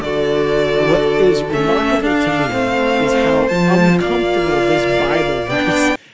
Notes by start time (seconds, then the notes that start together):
0.00 D3 F#4 A4 D5
1.52 A3 C#4 E5
2.00 D4 F5
2.49 A3 C4 C5
3.47 F3 F4 A5
3.99 A#3 D5 F5
5.47 B3 D4 G5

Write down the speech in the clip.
Uh, what is remarkable to me is how uncomfortable this Bible verse